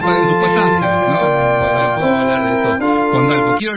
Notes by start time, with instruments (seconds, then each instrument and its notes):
0.00 tuba F3, trombone F4, horn A4, trumpet A5
0.80 horn D5, trumpet G5
1.18 tuba A#3
2.00 tuba C4, trombone E4, horn C5
2.39 horn A#4
2.78 tuba D4, trombone F4, horn A4, trumpet F5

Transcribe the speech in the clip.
paguen sus Sí, pasajes, ¿no? Bueno, ahora podemos hablar de eso con Dalpo. Quiero